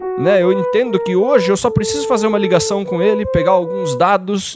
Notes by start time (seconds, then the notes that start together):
0.00 F#4
0.40 B4
0.81 A#4
1.18 B4
1.64 A4
2.83 B4
3.22 C5
3.61 B4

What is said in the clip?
Né? Eu entendo que hoje eu só preciso fazer uma ligação com ele, pegar alguns dados,